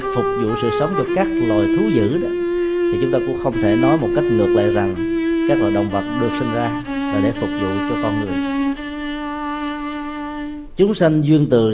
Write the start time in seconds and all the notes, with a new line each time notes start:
0.00 G4
0.48 G#4
0.93 G4
1.07 F4
1.19 E4
2.10 F4
3.52 E4
4.00 F4
4.95 E4
5.89 D4
6.85 C#4
7.35 D4
8.26 C#4
8.76 D4